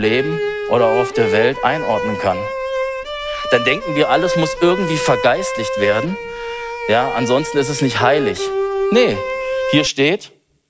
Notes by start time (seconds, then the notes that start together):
0.02 G#4
0.76 G4
1.13 A4
1.52 B4
2.28 C5
3.04 D5
3.79 C5
4.55 B4
5.34 C5
6.06 A#4
7.97 G#4
8.36 G4
9.12 C5